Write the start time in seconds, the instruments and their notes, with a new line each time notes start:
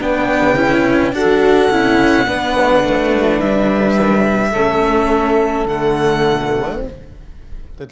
0.00 cello B3, viola D4, saxophone B4, violin G5
0.55 cello C#4, viola E4
1.12 cello D4, viola F#4, saxophone A4, violin F#5
1.70 cello C#4, viola E4
2.25 cello B3, viola D4, saxophone B4
2.83 cello A3
3.40 cello G3, violin E5
4.50 cello A3, viola C#4, saxophone A4
5.65 cello D3, viola A3, violin F#5